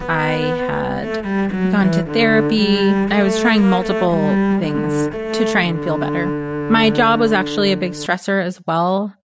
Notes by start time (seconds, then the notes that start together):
0.00 B3
1.03 A3
1.24 G3
1.52 F#3
1.81 E3
2.05 D3
2.58 G3
3.08 A3
3.58 A#3
3.82 A3
4.11 G3
4.62 D3
5.11 A3
5.63 D3